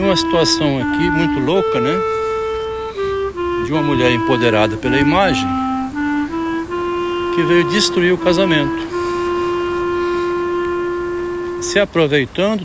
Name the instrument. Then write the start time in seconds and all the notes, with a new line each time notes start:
clarinet
0.00 E4
0.77 D4
1.51 A4
2.95 G4
3.33 F4
3.71 E4
4.80 D4
5.21 C4
5.91 D4
6.28 E4
6.67 F4
8.15 E4
8.88 F4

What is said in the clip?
uma situação aqui muito louca, né? De uma mulher empoderada pela imagem que veio destruir o casamento se aproveitando